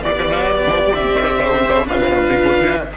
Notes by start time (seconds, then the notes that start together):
0.00 B3 G4 D5
0.94 C4 E5
1.38 C5
1.85 D4 F4 B4 F5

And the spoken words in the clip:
berkenan maupun pada tahun-tahun anggaran berikutnya